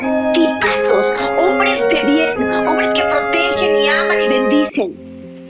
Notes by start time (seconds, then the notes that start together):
0.00 C4 D#4 D#5 G#5
0.60 G#3 G#4 C5
0.88 F#5
1.16 C#4 C#5 F5
1.47 C4
1.76 A#3 A#4 F#5
2.35 C4 G#4 D#5 G#5
2.65 F#5
2.94 C#4 F5
3.24 C#5
3.54 G#3 D#5
4.11 C5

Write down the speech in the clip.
tipazos, hombres de bien, hombres que protegen y aman y bendicen.